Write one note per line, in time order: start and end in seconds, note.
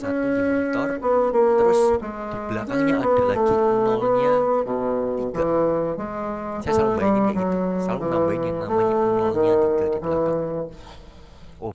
0.00 1.00 C#4
1.01 1.32 B3
1.32 1.98 A#3
2.01 2.67 G#3
2.67 3.00 C#4
3.01 3.33 B3
3.33 3.99 A3
3.99 4.64 B3
4.64 5.31 B2
5.33 5.96 E3
5.96 6.63 G#3
6.66 6.99 A3
6.99 7.32 G3
7.33 7.99 F#3
7.99 8.65 E3
8.67 9.33 A3
9.33 9.99 D#3
10.01 10.67 E3